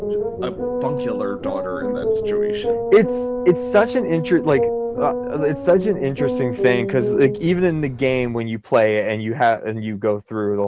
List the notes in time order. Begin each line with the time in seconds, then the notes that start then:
0.00 G#3
0.20 A#3
0.37 F#3
0.58 B3
1.42 C#4
1.81 B3
2.02 A3
2.21 G#3
2.63 A#3
3.01 B3
4.54 A#3
4.95 B3
5.35 C#4
5.75 F#3
6.18 B3
6.57 G3
6.98 G#3